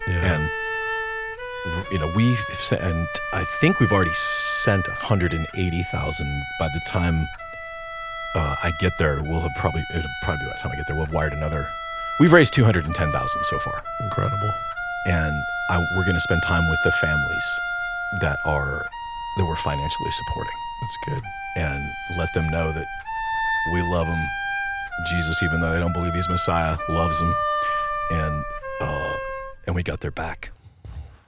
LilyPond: \new Staff \with { instrumentName = "oboe" } { \time 4/4 \tempo 4 = 65 a'4. b'8 cis''4 d''4~ | d''4. e''8 fis''2 | e''2 fis''2 | e''2 d''4 e''4 |
f''1~ | f''8 ais''2~ ais''8 g''4~ | g''4 a''4 g''4 f''4 | e''4 d''2 c''4 | }